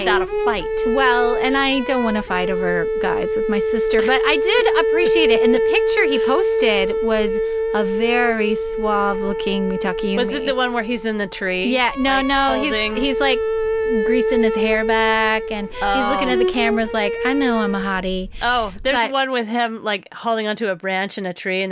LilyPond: \new Staff \with { instrumentName = "viola" } { \time 4/4 \tempo 4 = 107 fis'8 gis'8 a'2 b'4 | a'1~ | a'1~ | a'1~ |
a'1~ | a'4 cis''2 a'4~ | a'1 | b'8 cis''8 fis'8 gis'8 ais'2 | }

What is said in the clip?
without a fight. Well, and I don't want to fight over guys with my sister, but I did appreciate it. And the picture he posted was a very suave looking Mitakeumi. Was it the one where he's in the tree? Yeah, no, like, no. holding- He's he's like greasing his hair back and he's looking Oh. at the cameras like, I know I'm a hottie. Oh, there's But- one with him like holding onto a branch in a tree, and